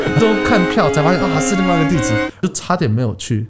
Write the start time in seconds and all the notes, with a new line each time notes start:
0.00 C4 D#4 G#4 F#5
0.75 C#4 F5
1.16 C4
1.52 C#4 C#5
1.92 D#4 C5 F#5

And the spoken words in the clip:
都看票才发现啊，是另外一个地址，就差点没有去。